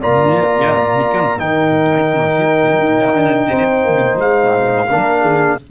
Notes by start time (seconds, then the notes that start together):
0.00 A#3 F4 D5 A#5
1.38 D#3 D#4 A#4 G5
2.79 D#4
3.13 D4
3.49 C4 C5
3.84 A#3
4.18 G#3 F5
4.89 A#3 D4 A#4
5.21 G#4